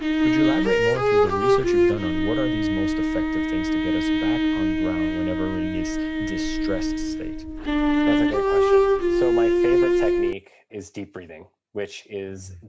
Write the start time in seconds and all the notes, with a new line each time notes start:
0.00 D#4
0.65 A#4
0.95 G#4
1.29 G4
1.63 F4
1.97 D#4
7.65 D4
8.32 G4
8.99 F4